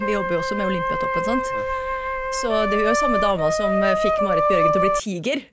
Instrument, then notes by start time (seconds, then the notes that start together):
flute
0.00 C5
2.49 D5
3.35 D#5
4.17 D5